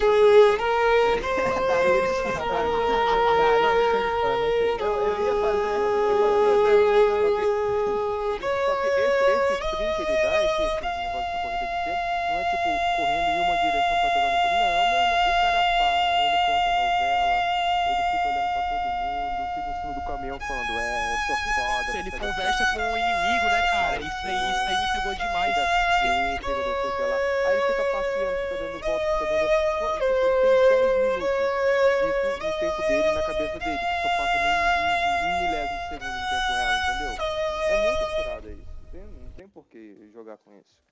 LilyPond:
\new Staff \with { instrumentName = "violin" } { \time 4/4 \tempo 4 = 50 gis'8 ais'8 c''4 ais'2 | gis'2. cis''4 | dis''4 f''2.~ | f''1~ |
f''4 gis''4. fis''8 f''4 | fis''4 f''4 cis''2 | dis''4 c''4 cis''4 dis''4 | f''2 fis''4 dis''4 | }